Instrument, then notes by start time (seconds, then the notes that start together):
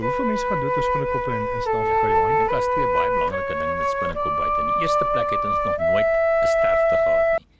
flute
0.01 B4
1.65 A4
2.47 B4
3.31 C#5
4.14 D5
5.78 E5